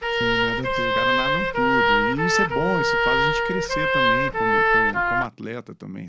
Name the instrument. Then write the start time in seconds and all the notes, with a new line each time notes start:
oboe
0.01 A#4
0.63 C5
1.54 A#4
2.17 A4
2.50 A#4
3.69 C5
4.33 A4
4.93 F4